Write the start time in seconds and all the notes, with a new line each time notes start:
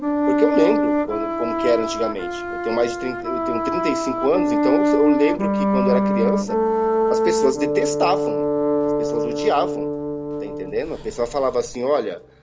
0.00 D4
1.08 E4
2.17 F4
3.23 E4
4.31 D4
5.38 G3
6.47 A3
7.52 D3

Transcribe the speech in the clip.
Porque eu lembro quando, como que era antigamente. Eu tenho mais de 30, eu tenho 35 anos, então eu lembro que quando eu era criança, as pessoas detestavam, as pessoas odiavam, tá entendendo? A pessoa falava assim, olha,